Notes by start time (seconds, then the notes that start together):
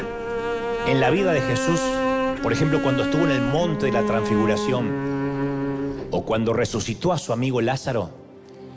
0.00 A#3
1.16 C4
2.37 C#4
3.59 G#3
4.76 C#3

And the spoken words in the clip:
en la vida de Jesús, por ejemplo, cuando estuvo en el monte de la transfiguración o cuando resucitó a su amigo Lázaro,